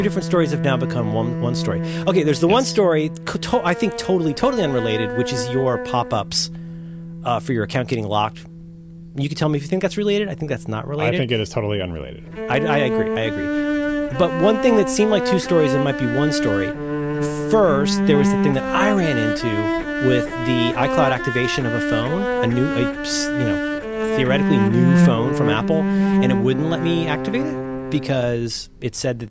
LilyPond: \new Staff \with { instrumentName = "cello" } { \time 4/4 \tempo 4 = 68 e1 | ais4 b2 e4~ | e1~ | e2 a4 d'4 |
c'4 b8 c'8 d'4 d4 | g4 c'8 d'8 e'8 d'8 e'8 c'8 | f'8 d'8 b8 cis'8 d'4 a8 g8 | f8 d8 g4 c2 | }